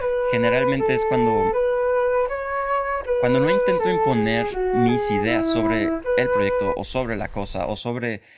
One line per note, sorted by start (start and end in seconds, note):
0.00 0.75 B4
0.78 1.52 A4
1.52 2.27 B4
2.28 3.03 C#5
3.05 3.79 B4
3.79 4.13 A4
4.13 4.50 G#4
4.51 4.88 F#4
4.88 5.25 G#4
5.25 6.00 E4
6.04 6.79 B4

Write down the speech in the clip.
generalmente es cuando, cuando no intento imponer mis ideas sobre el proyecto o sobre la cosa o sobre